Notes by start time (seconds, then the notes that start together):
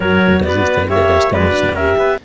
0.00 F#3 F#4 A#4 C#5
0.43 B3 B4 D5
0.87 A#3 G4 C#5 E5
1.29 G#3 F#4 B4 D5
1.50 D4
1.72 C#4 G4 A#4 E5
1.97 B3 B4